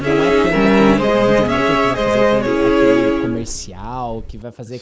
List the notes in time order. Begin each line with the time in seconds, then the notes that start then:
0.00 C#4 E4 G#4 E5
0.26 D#4
0.51 G3 C#4 A#4
0.97 G#3 G#4 C5 D#5
1.46 C#4 C#5 E5
1.95 G#3 C5 D#5
2.41 C#4 E4 G#4 C#5